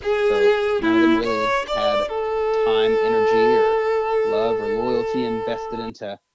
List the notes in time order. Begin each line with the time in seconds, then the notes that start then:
0.02 G#4
0.81 E4
1.24 C#5
1.67 D5
2.08 A4